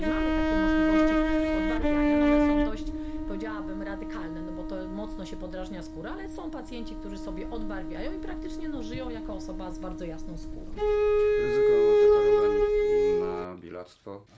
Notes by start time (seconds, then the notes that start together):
0.00 D#4
1.82 D4
2.69 D#4
10.77 G#4